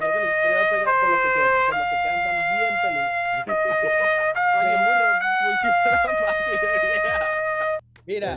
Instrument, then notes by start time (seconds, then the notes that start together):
trumpet
0.00 D#5
0.85 C5
1.71 F5
3.47 D#5
4.35 F5
5.20 F#5
5.64 F5
6.07 D#5